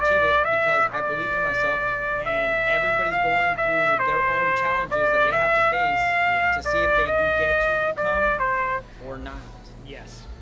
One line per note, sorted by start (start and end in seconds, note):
0.00 0.44 D5
0.44 0.88 E5
0.92 2.25 D5
2.25 3.11 E5
3.11 3.55 F5
3.57 3.98 E5
3.98 4.87 C5
4.90 5.31 D5
5.31 5.73 E5
5.73 6.61 F5
6.64 7.06 D5
7.06 7.95 D#5
7.96 8.39 D5
8.39 8.83 C5